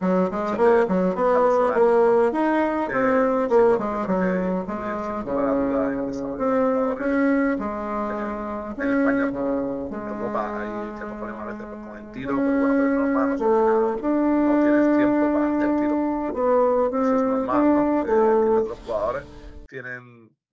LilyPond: \new Staff \with { instrumentName = "bassoon" } { \time 4/4 \tempo 4 = 103 fis8 gis8 ais8 fis8 b4 ais4 | dis'4 c'4 ais8 gis8 fis4 | gis4 cis2 c'4 | cis'4 gis2 cis'4 |
cis4 gis2.~ | gis4 cis'2 a4 | d'1 | b4 c'4 d'4 a4 | }